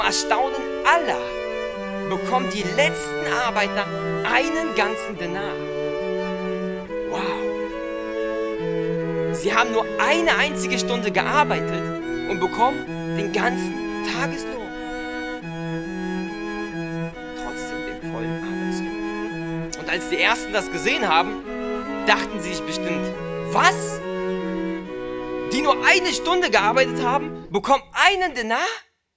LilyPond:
<<
  \new Staff \with { instrumentName = "violin" } { \time 4/4 \tempo 4 = 70 d''2. fis''4 | e''2 d''2 | b'4 cis''4 b'4 cis''4 | dis''4 e''4 fis''4 gis''4~ |
gis''4 fis''4 gis''2 | fis''4 gis''2 fis''4~ | fis''4 e''4 dis''4 cis''4~ | cis''4 b'2 gis'4 | }
  \new Staff \with { instrumentName = "violin" } { \time 4/4 a'4 b'4. cis''8 d''4~ | d''4 cis''4 a'2 | b'4. a'4 gis'8 a'4~ | a'4 gis'4 b'2~ |
b'1~ | b'1 | fis'4 gis'8 ais'8 b'4. ais'16 gis'16 | ais'4 fis'2 e'4 | }
  \new Staff \with { instrumentName = "viola" } { \time 4/4 fis'2 g'4 a'4 | b'8 g'8 e'8 fis'16 g'16 fis'2 | e'1 | fis'4 b8 e'4 dis'8 e'4~ |
e'4 dis'4 e'2 | dis'4 e'2 dis'4 | cis'4 b8 cis'8 dis'4 gis'4 | fis'8 e'8 dis'2 b4 | }
  \new Staff \with { instrumentName = "cello" } { \time 4/4 d'8 cis'8 b8 a8 g8 fis8 e8 d8 | g8 e8 a4 d4 fis4 | gis4 a4 e4 a8 gis8 | fis4 e4 b,4 e8 fis8 |
gis8 e16 a16 b4 e8 fis8 gis8 e8 | b4 e8 fis8 gis8 e8 b4 | ais4 gis4. fis8 e4 | fis4 b,2 e4 | }
>>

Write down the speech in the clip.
Erstaunen aller bekommen die letzten Arbeiter einen ganzen Denar. Wow. Sie haben nur eine einzige Stunde gearbeitet und bekommen den ganzen Tageslohn. Trotzdem den vollen Arbeitslohn. Und als die Ersten das gesehen haben, dachten sie sich bestimmt, was? Die nur eine Stunde gearbeitet haben, bekommen einen Denar?